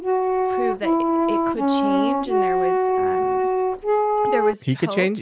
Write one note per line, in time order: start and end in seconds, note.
0.00 0.75 F#4
0.79 1.54 E4
1.54 2.26 C#4
2.26 3.76 F#4
3.82 4.53 G#4